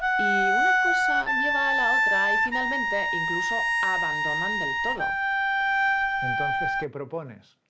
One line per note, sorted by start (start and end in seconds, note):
0.00 1.24 F#5
1.25 2.49 A5
2.50 4.97 A#5
4.98 6.83 G5